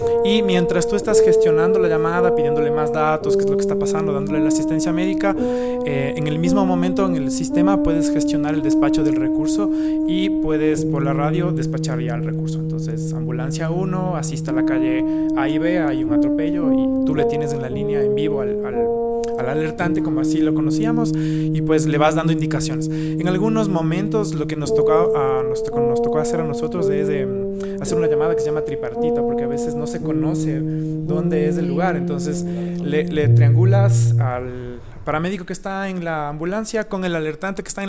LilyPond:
\new Staff \with { instrumentName = "tuba" } { \time 4/4 \tempo 4 = 56 ais4 a4 ais4 g4 | dis'4 b4 c'4 d'4 | dis'2 dis2~ | dis4. dis'4. d'8 c'8 |
ais8 gis4 ais4 dis4.~ | dis2. a4 | ais4 g4 a4 ais4 | dis4 f2 ais,4 | }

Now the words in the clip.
Y mientras tú estás gestionando la llamada, pidiéndole más datos, qué es lo que está pasando, dándole la asistencia médica, eh, en el mismo momento en el sistema puedes gestionar el despacho del recurso y puedes por la radio despachar ya el recurso. Entonces, ambulancia 1, asista a la calle A y B, hay un atropello y tú le tienes en la línea en vivo al al alertante, como así lo conocíamos, y pues le vas dando indicaciones. En algunos momentos lo que nos tocó, a, nos, tocó, hacer a nosotros es mm, hacer una llamada que se llama tripartita, porque a veces no se conoce dónde es el lugar, entonces le, triangulas al paramédico que está en la ambulancia con el alertante que está en